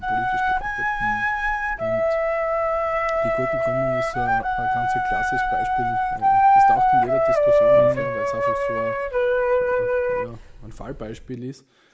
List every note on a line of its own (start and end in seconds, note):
0.00 0.59 F#5
0.60 1.78 G#5
1.78 4.13 E5
4.13 4.26 F#5
4.26 4.40 G5
4.42 6.18 F#5
6.20 6.75 G5
6.75 7.05 F#5
7.07 7.35 E5
7.35 7.94 D5
7.95 9.11 C#5
9.11 10.29 B4